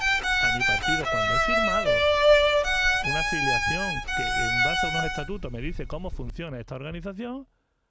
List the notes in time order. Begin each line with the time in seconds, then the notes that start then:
0.00 G5
0.23 F#5
0.59 G5
0.82 F#5
1.04 E5
1.85 D5
2.64 F#5
3.03 G#5
4.07 F#5